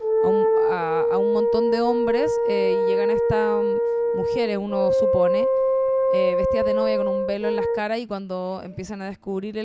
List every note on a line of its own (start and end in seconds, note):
0.00 0.78 A4
0.78 4.68 A#4
4.68 7.41 C5
7.41 7.80 A#4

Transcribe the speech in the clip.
a un, a, a un montón de hombres eh, y llegan estas mujeres, uno supone, eh, vestidas de novia con un velo en las caras y cuando empiezan a descubrirle